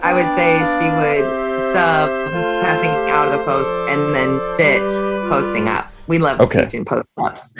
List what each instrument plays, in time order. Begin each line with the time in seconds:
0.00 bassoon B3, clarinet D4, oboe D5, flute G5
0.59 flute F5
1.13 bassoon C4, clarinet G4, oboe C5, flute E5
2.31 bassoon A3, clarinet F4, flute F5
2.92 clarinet G4
3.44 bassoon F3, clarinet A4, flute D5
4.61 bassoon G3, clarinet G4, oboe B4
5.21 clarinet F4